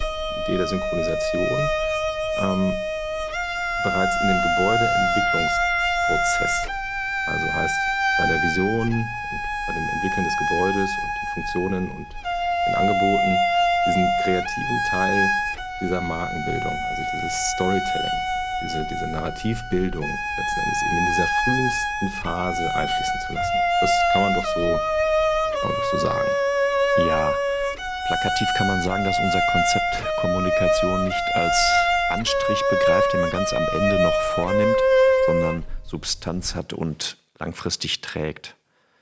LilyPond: \new Staff \with { instrumentName = "violin" } { \time 4/4 \tempo 4 = 54 dis''2. f''4~ | f''2 g''2 | gis''2. f''4~ | f''4 gis''4 fis''2~ |
fis''2 gis''2 | fis''4 f''4 dis''4 cis''4~ | cis''4 fis''4 f''4 dis''4 | f''4 cis''4 dis''4 c''4 | }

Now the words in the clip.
die Idee der Synchronisation, ähm, bereits in dem Gebäudeentwicklungsprozess Prozess. Also heißt bei der Vision und bei dem Entwickeln des Gebäudes und den Funktionen und den Angeboten diesen kreativen Teil dieser Markenbildung, also dieses Storytelling, diese, diese Narrativbildung letzten Endes eben in dieser frühesten Phase einfließen zu lassen. Das kann man doch so, kann man doch so sagen. Ja, plakativ kann man sagen, dass unser Konzept Kommunikation nicht als Anstrich begreift, den man ganz am Ende noch vornimmt, sondern Substanz hat und langfristig trägt.